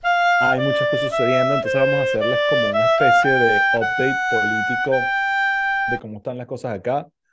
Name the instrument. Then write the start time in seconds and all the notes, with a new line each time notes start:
clarinet
0.03 F5
0.56 D5
1.11 E5
1.63 C5
2.19 D5
2.73 E5
2.99 F5
3.24 G5
3.80 F#5
4.90 G5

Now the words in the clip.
Hay muchas cosas sucediendo, entonces vamos a hacerles como una especie de update político de cómo están las cosas acá,